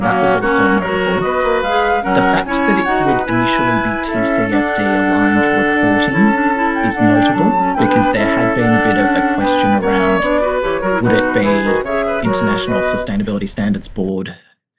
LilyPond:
<<
  \new Staff \with { instrumentName = "flute" } { \time 4/4 \tempo 4 = 147 fis'4 cis''2 dis''4 | f''4 fis''4 gis''4 fis''4 | gis''2 e''4 fis''4~ | fis''2. a''4~ |
a''8 g''8 fis''8 g''8 a''4 g''4 | e''4 fis''2 g''4 | fis''8 e''8 d''4 cis''4 b'4~ | b'4 e''4 cis''4 dis''4 | }
  \new Staff \with { instrumentName = "oboe" } { \time 4/4 cis'4 fis'4 ais'4 b'4~ | b'4 ais'4 cis''4. b'8~ | b'2 a'2~ | a'1~ |
a'2. b'4 | a'2. b'4 | cis''4. b'4 ais'8 fis'4 | gis'4 cis''8 b'8 ais'4 b'4 | }
  \new Staff \with { instrumentName = "clarinet" } { \time 4/4 ais4 cis'4 fis'2 | gis'4 cis'4 e'4 fis'4 | e'2. d'4~ | d'2. e'8 d'8 |
e'4 d'4. cis'8 d'4 | e'4 d'2. | cis'4 d'8 fis'8 g'8 fis'16 e'16 dis'4 | e'8 fis'8 gis'4 fis'2 | }
  \new Staff \with { instrumentName = "bassoon" } { \time 4/4 fis4 ais4 fis4 b8 ais8 | gis4 fis4 cis'4 dis'4 | e'2 cis'4 d'4~ | d'4 d4 d'4 cis'4~ |
cis'4 d'4 fis4 a16 b8. | cis'4 d'4 cis'4 b4 | ais4 b4 e8 fis8 b,4 | e8 dis8 cis4 fis4 b,4 | }
>>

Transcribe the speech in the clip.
that was also notable. The fact that it would initially be TCFD aligned reporting is notable because there had been a bit of a question around would it be International Sustainability Standards Board